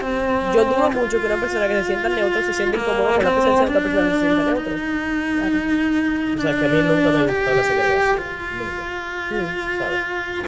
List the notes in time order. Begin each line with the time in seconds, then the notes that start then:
0.00 C4
0.92 F4
2.75 A#3
3.23 C4
3.67 D4
4.56 D#4
6.37 D4
7.28 G4
8.17 F4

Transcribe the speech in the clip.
yo dudo mucho que una persona que se sienta neutro se sienta incómodo con la presencia de otra persona que se sienta neutro. Claro. Tú sabes que a mí nunca me ha gustado la segregación. Nunca. ¿Sabes?